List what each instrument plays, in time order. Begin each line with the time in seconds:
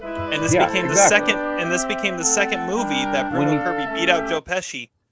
0.00 bassoon G#3, clarinet E4, oboe B4, flute E5
0.26 flute D5
0.53 bassoon A3, oboe A4, flute C5
1.08 bassoon B3, clarinet D4, oboe G4, flute D5
1.63 clarinet C4, bassoon C4, flute E5
2.20 bassoon A3, oboe A4, flute F#5
2.74 bassoon G3, clarinet D4, oboe A#4, flute G5
3.30 bassoon D3, oboe A4, flute F5
3.83 bassoon A3, clarinet C#4, flute E5
4.13 oboe G4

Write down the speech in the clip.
and this Yeah, became the exactly. second. And this became the second movie that Bruno you- Kirby beat out Joe Pesci.